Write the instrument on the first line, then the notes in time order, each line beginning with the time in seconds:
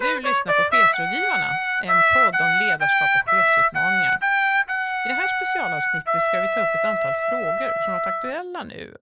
trumpet
0.00 B4
0.23 C#5
0.47 D5
0.71 E5
0.93 F#5
1.87 E5
2.32 F#5
2.79 G5
3.26 E5
3.74 F#5
4.20 G5
4.67 F#5
6.05 E5